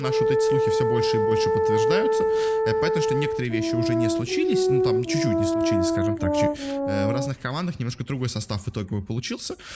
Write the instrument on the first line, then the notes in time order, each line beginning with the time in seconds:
horn
0.00 A4
3.49 E4
4.27 F#4
5.04 E4
6.19 D4
6.56 C#4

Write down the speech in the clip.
Наши вот эти слухи все больше и больше подтверждаются. Э, поэтому, что некоторые вещи уже не случились, ну там чуть-чуть не случились, скажем так. Э, в разных командах немножко другой состав итоговый получился.